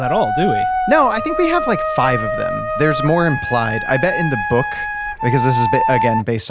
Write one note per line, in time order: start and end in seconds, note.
0.00 1.03 F#5
1.03 3.07 D#5
3.07 5.14 G#5
5.19 6.22 A5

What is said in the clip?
at all, do we? no i think we have like five of them. There's more implied. I bet in the book because this is again based